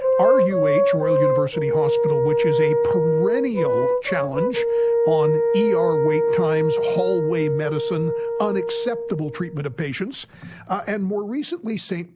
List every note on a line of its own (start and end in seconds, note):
0.00 0.50 C5
0.50 0.99 C#5
0.99 1.49 C5
1.53 3.53 A#4
3.53 4.04 B4
4.05 4.30 C#5
4.33 4.53 B4
4.53 9.95 A#4